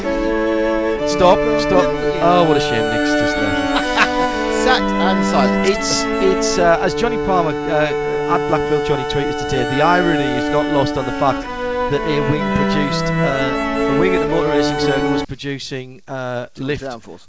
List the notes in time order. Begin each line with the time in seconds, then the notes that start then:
0.00 A3 E4 A4 C#5
0.97 D3 D4 D5
1.92 F#5
2.88 D4
3.34 C#4
3.82 B3 B4
4.32 A3
4.77 G3 E5
5.72 A3 C#4 A4
6.68 D3 D4 F#5
9.54 D4
10.96 C#4
11.42 B3 B4
11.92 A3
12.37 G3 E5
12.87 E3
13.32 A3 C#4 A4
14.27 D3 D4 F#5
14.80 C#4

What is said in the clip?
Take Stop! Stop! wi- Oh, what a shame! Nick's just left. Sacked and silenced. it's it's uh, as Johnny Palmer uh, at Blackpool Johnny tweeted today. The irony is not lost on the fact that a wing produced uh, a wing at the motor racing circuit was producing uh, lift downforce.